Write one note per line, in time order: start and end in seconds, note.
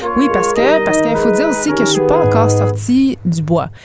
0.00 0.28 A#3
0.00 0.56 F4
0.00 1.38 A#4
0.00 0.55 C#5
0.29 0.56 G#3
0.55 0.85 G3
0.55 1.67 D#4
0.55 1.10 D#5
0.85 1.13 D#3
1.13 1.66 G#3
1.13 1.67 B4
1.40 1.67 G#4
1.66 2.21 D#3
1.66 1.94 C#4
1.66 2.19 G4
1.66 1.94 A#4
1.94 2.77 B3
1.94 2.76 G#4
2.19 2.77 G#2
2.19 2.74 D#4